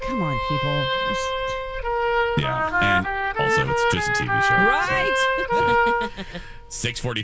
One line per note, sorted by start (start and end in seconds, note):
0.00 1.83 C5
1.83 2.41 A#4
2.41 2.71 D#4
2.71 3.01 F4
3.03 3.34 G4
3.34 3.65 A4
3.66 3.95 A#4
3.95 4.26 G#4
4.26 4.88 G4
4.88 5.48 C5
5.48 6.09 A#4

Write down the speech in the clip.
come on, people. Yeah, and also it's just a TV show. Right? Six forty